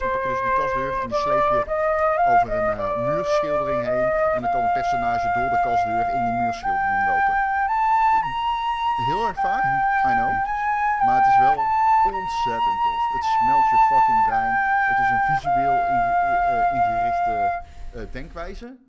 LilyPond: \new Staff \with { instrumentName = "flute" } { \time 4/4 \tempo 4 = 109 c''2 d''4 dis''4 | f''8 dis''8 d''2 dis''4 | f''1 | g''2 a''4 ais''4~ |
ais''4 g''2 gis''4 | g''4 a''4 ais''2 | a''2 g''2 | f''1 | }